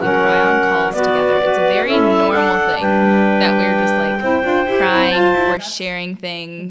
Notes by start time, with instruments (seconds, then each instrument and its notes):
0.00 double bass F#3, saxophone C#4, clarinet A#4 F#5
0.92 saxophone B3, double bass B3, clarinet F#4 D5
1.40 saxophone F#4, clarinet B4
1.83 double bass C#4, saxophone E4, clarinet A4 E5
2.31 saxophone D4, double bass D4, clarinet F#5
2.79 double bass G3, clarinet B4 G5
4.19 double bass C4, saxophone E4, clarinet C5
4.42 double bass D4, saxophone F4
4.66 double bass E4, saxophone G4
4.87 double bass C4, saxophone E4
5.10 saxophone F4, double bass F4, clarinet A5
5.34 double bass E4